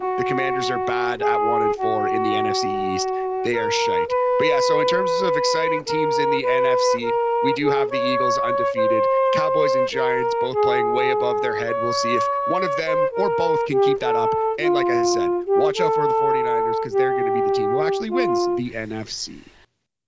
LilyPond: \new Staff \with { instrumentName = "saxophone" } { \time 4/4 \tempo 4 = 103 fis'2 gis'4 fis'4~ | fis'2 ais'4 b'4~ | b'2 ais'4 b'4 | ais'4 gis'8 cis''4. c''4~ |
c''4 ais'4 gis'2 | cis''2 c''8 ais'4 g'8 | a'4 f'4. g'8 a'4~ | a'4 g'2 f'4 | }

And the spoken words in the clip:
The Commanders are bad at one and four in the NFC East. They are shite. But yeah, so in terms of exciting teams in the NFC, we do have the Eagles undefeated. Cowboys and Giants both playing way above their head. We'll see if one of them or both can keep that up. And like I said, watch out for the 49ers because they're going to be the team who actually wins the NFC.